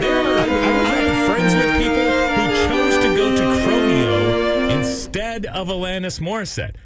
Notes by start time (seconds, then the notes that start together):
0.00 B3 D#4 F#4 D#5
0.25 A#3
0.46 G#3 B4 F5
0.90 A#3 D4 A#4
1.37 F3 D#4 G5
1.59 D#3
1.81 A#3 F5
2.05 C5
2.27 D4 A#4
2.48 G#4
2.70 B3 G4 G5
3.18 C4 D#5
3.61 A3 F4
4.06 A#3 D5
4.54 C4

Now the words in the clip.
There are. I- I was not- am friends with people who chose to go to Chromeo instead of Alanis Morissette.